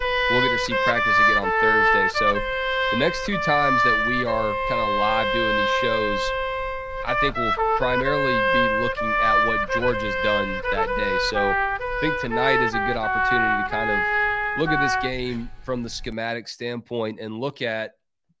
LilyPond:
\new Staff \with { instrumentName = "oboe" } { \time 4/4 \tempo 4 = 127 b'4. c''8 d''4 a'4~ | a'8 d''8 c''2 d''4~ | d''4 c''2.~ | c''2. d''8 e''8 |
a'8 b'8 c''2 d''4~ | d''8 c''16 b'16 c''4. b'16 a'16 b'4 | g'4 b'4 a'4 g'8 fis'8~ | fis'4 gis'2 fis'4 | }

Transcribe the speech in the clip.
we'll get to see practice again on Thursday. So the next two times that we are kind of live doing these shows, I think we'll primarily be looking at what Georgia's done that day. So I think tonight is a good opportunity to kind of look at this game from the schematic standpoint and look at